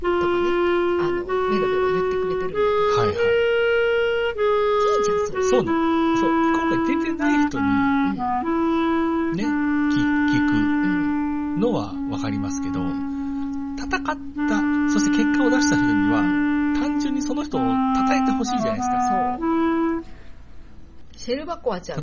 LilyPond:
\new Staff \with { instrumentName = "clarinet" } { \time 4/4 \tempo 4 = 96 f'2 fis'2 | gis'4 ais'2 gis'4~ | gis'8 fis'8 e'2~ e'8 d'8 | cis'4 b8 e'4. d'4~ |
d'2. cis'4~ | cis'2. d'4~ | d'1 | c'4. b16 a16 b4 e'4 | }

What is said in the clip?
とかね、あの、メドベは言ってくれてるんだけど、はいはい。いいじゃん、それ。そうなん。そう、今回出てない人にうん。ね、聞聞くうん。のはわかりますけど、うん戦った、そして結果を出した人には、うん単純にその人を叩いてほしいじゃないですか。そう。シェルバコアちゃん。